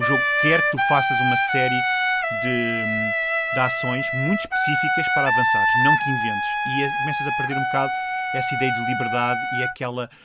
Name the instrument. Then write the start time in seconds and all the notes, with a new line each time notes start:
trumpet
0.00 D5
0.77 G5
1.48 F#5
2.22 E5
4.50 F#5
5.26 A5
5.99 G#5
7.50 F#5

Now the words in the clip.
O jogo quer que tu faças uma série de, de ações muito específicas para avançares, não que inventes. E é, começas a perder um bocado essa ideia de liberdade e aquela,